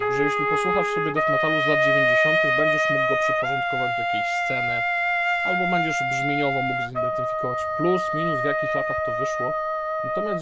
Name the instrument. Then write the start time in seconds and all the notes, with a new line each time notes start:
trumpet
0.00 G#4
1.15 D#5
3.42 F5
6.94 D#5